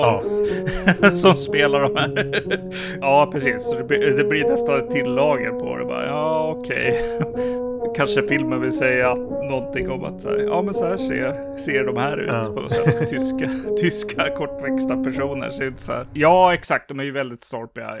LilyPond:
\new Staff \with { instrumentName = "tuba" } { \time 4/4 \tempo 4 = 123 ais8 gis8 fis4 f8 cis8 gis4 | cis4 fis2 b8 ais8 | gis4 ais4 b2~ | b2 ais4 b4 |
ais8 gis8 dis'4 cis'8 b8 cis'4 | fis4 gis4 ais8 c'8 cis'4 | gis2 ais4 c'4 | gis4 cis'4 c'4 cis'4 | }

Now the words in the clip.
Ja. som spelar de här. ja, precis. Så det blir, det blir nästan ett till lager på det bara. Ja, okej. Kanske filmen vill säga att någonting om att så här, ja men så här ser, ser de här ut Ja. på något sätt. Tyska, tyska kortväxta personer ser ut så här. Ja, exakt, de är ju väldigt stolpiga.